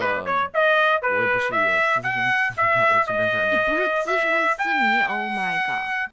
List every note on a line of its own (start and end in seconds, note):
0.00 0.24 B4
0.26 0.51 C#5
0.53 1.02 D#5
1.02 1.51 B4
1.51 2.02 E5
2.03 2.54 F#5
2.56 3.06 E5
3.06 4.06 D#5
4.06 4.57 E5
4.58 5.08 G5
5.08 6.10 F#5